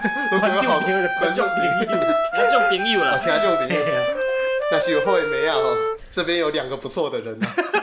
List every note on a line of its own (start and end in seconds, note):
0.00 0.46 G#5
0.46 1.37 G5
1.38 1.84 F5
1.85 2.30 E5
2.30 2.76 F5
2.76 3.22 G5
3.22 3.67 E5
3.69 4.15 D5
4.15 4.60 C5
4.60 4.82 D5
4.82 5.05 C5
5.05 5.51 A#4
5.51 5.97 A4